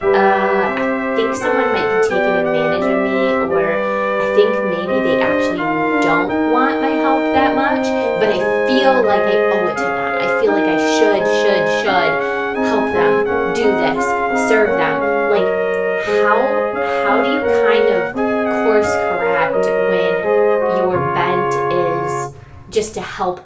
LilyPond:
<<
  \new Staff \with { instrumentName = "trumpet" } { \time 4/4 \tempo 4 = 86 e''2 fis''4 g''8 fis''8 | e''4 d''2 dis''4 | f''4 g''2. | gis''4 dis''4 f''4 g''4 |
gis''4 f''8 fis''8 gis''4 fis''4 | f''4 fis''8 f''8 dis''2 | f''4 fis''4 gis''8 fis''8 f''4 | dis''2 cis''2 | }
  \new Staff \with { instrumentName = "horn" } { \time 4/4 b'4 c''2 d''4~ | d''8 c''8 b'2 c''4 | ais'2. c''4~ | c''2 cis''8 c''8 ais'4 |
c''4 gis'2.~ | gis'4 cis''2 c''4 | cis''2 dis''4. cis''8~ | cis''4 c''4 gis'2 | }
  \new Staff \with { instrumentName = "trombone" } { \time 4/4 g'2 a'4 g'4~ | g'1 | f'4 dis'2.~ | dis'4 gis'2 dis'4~ |
dis'4 cis'4 dis'8 c'8 cis'8 dis'8 | f'8 dis'8 cis'4 ais'4 gis'4~ | gis'4 ais'4 gis'4. ais'16 b'16 | ais'4 gis'8 fis'8 f'2 | }
  \new Staff \with { instrumentName = "tuba" } { \time 4/4 g4 c'4 b8 a8 b4 | c'4 g2 c'8 d'8 | dis'8 d'8 dis'4. d'8 c'8 ais8 | gis8 g8 gis4 cis'4 dis'4 |
gis4 cis'4 c'8 gis8 ais8 c'8 | cis'8 c'8 ais8 gis8 fis4 gis4 | cis'8 c'8 ais4 c'4 cis'4 | fis4 gis4 cis2 | }
>>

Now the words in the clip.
uh, I think someone might be taking advantage of me, or I think maybe they actually don't want my help that much, but I feel like I owe it to them. I feel like I should, should, should help them do this, serve them. Like, how how do you kind of course correct when your bent is just to help